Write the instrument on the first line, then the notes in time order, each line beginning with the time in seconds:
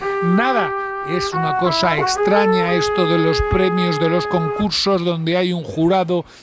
trombone
0.00 G4
1.32 F#4
1.65 E4
2.00 F#4
2.16 G#4
2.32 A4
2.67 G#4